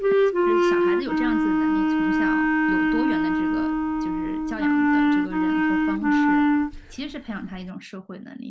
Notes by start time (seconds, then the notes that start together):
0.00 G4
0.31 F4
1.05 D#4
4.57 D4
5.28 D#4
5.99 D4